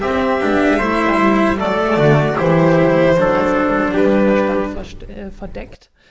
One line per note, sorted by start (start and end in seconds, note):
0.00 0.41 C4
0.00 0.39 C4
0.00 0.78 G4
0.00 1.58 E5
0.39 0.78 B3
0.39 0.80 D4
0.78 1.18 A3
0.78 1.55 E4
0.78 1.57 C5
1.19 1.58 G3
1.55 1.97 F#3
1.55 2.34 A3
1.55 1.98 A4
1.55 2.37 D5
1.97 2.36 D3
1.97 2.37 F#4
2.37 3.16 E3
2.37 3.16 E4
2.37 3.17 G4
2.37 3.95 C5
3.16 3.94 F#3
3.16 4.75 D4
3.16 3.92 A4
3.92 4.73 G3
3.92 4.71 G4
3.92 4.74 B4